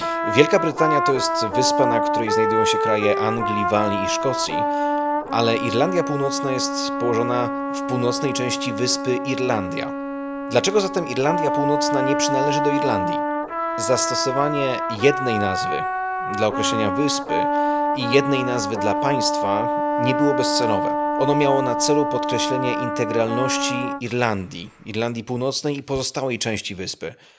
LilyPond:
\new Staff \with { instrumentName = "trombone" } { \time 4/4 \tempo 4 = 80 e'4 f'8 e'8 d'4 a'4 | g'8 f'8 e'4 d'4 cis'4~ | cis'1~ | cis'2. d'4~ |
d'2 e'2 | fis'2 cis'4 d'4 | cis'4 d'2.~ | d'2. cis'4 | }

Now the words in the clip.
Wielka Brytania to jest wyspa, na której znajdują się kraje Anglii, Walii i Szkocji, ale Irlandia Północna jest położona w północnej części wyspy Irlandia. Dlaczego zatem Irlandia Północna nie przynależy do Irlandii? Zastosowanie jednej nazwy dla określenia wyspy i jednej nazwy dla państwa nie było bezcelowe. Ono miało na celu podkreślenie integralności Irlandii, Irlandii Północnej i pozostałej części wyspy,